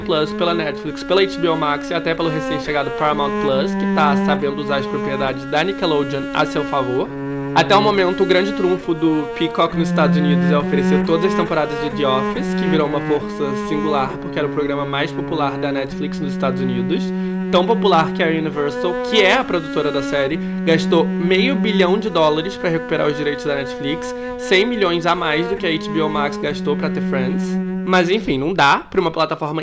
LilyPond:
\new Staff \with { instrumentName = "cello" } { \time 4/4 \tempo 4 = 68 gis4 cis'4. c'8 ais8 gis8 | g4 gis4 cis'2 | cis4 cis'4 ais4 f4 | fis8 gis8 ais8 gis8 fis8 dis8 gis4 |
cis2 fis2~ | fis4 b4 cis'4 fis4~ | fis4 b2.~ | b8 ais8 gis4 fis2 | }